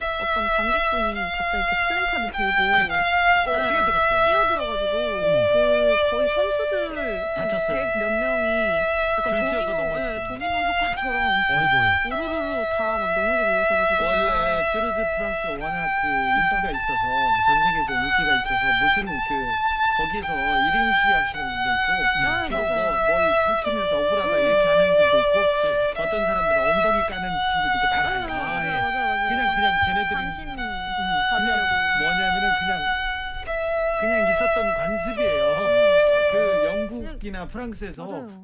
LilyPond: \new Staff \with { instrumentName = "violin" } { \time 4/4 \tempo 4 = 52 e''4 f''4 g''8 f''8 e''4 | d''2 e''2~ | e''4 f''8 g''4 e''4.~ | e''4. g''4 a''4 fis''8 |
g''8 a''4 g''4 fis''4 e''8~ | e''8 d''2 e''4 fis''8~ | fis''8 g''2 fis''4.~ | fis''4 e''4. d''4. | }